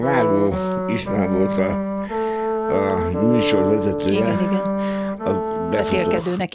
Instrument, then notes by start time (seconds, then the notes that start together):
bassoon
0.00 E3
0.49 F#3
1.05 G3
2.08 A3
3.11 D3
4.13 G3
5.18 A3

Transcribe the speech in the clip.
vágó István volt a, a műsor vezetője. Igen, igen. A Betélkedőnek,